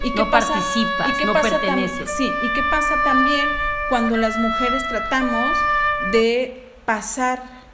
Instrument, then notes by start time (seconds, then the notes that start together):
oboe
0.00 C#5
2.05 D5
4.12 E5
5.19 D5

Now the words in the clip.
¿Y no participas, no perteneces. Sí, ¿y qué pasa también cuando las mujeres tratamos de pasar